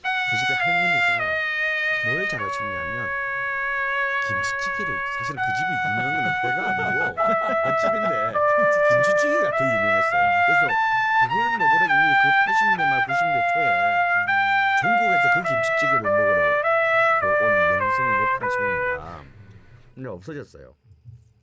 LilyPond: \new Staff \with { instrumentName = "trumpet" } { \time 4/4 \tempo 4 = 101 fis''4 f''4 dis''2 | cis''1~ | cis''4 fis''2. | e''2 d''2 |
e''4 f''4 a''4 ais''8 a''8 | g''4 a''8 g''8 f''2 | g''4 f''4 e''4 d''4 | e''4 d''4 c''4 b'4 | }